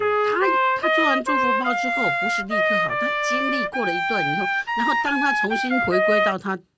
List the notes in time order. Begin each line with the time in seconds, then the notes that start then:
0.00 G#4
0.41 C5
0.81 D#5
1.26 C5
1.63 F5
2.49 D#5
2.89 D5
3.73 G5
4.66 A#5
5.06 G#5
5.49 G5
5.70 F5
5.91 D#5